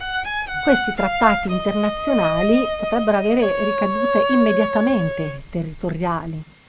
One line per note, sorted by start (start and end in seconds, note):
0.00 0.25 F#5
0.25 0.47 G#5
0.47 0.96 F#5
0.97 1.46 F5
1.48 3.41 D#5
3.41 5.38 C#5